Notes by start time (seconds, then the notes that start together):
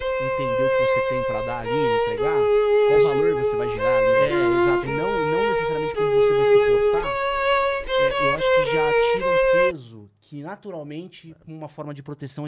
0.00 C5
1.64 A#4
2.17 G#4
3.78 C5
4.29 F4
4.86 A#4
5.94 G#4
7.02 C#5
7.87 C5
8.10 C#5
8.38 C5
8.65 A#4
9.20 C5